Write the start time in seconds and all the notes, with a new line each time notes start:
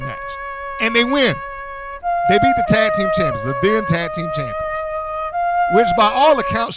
0.00 C#5
2.02 F5
2.65 D#5
3.30 C#5
3.99 D#5
5.32 F5
5.99 C#5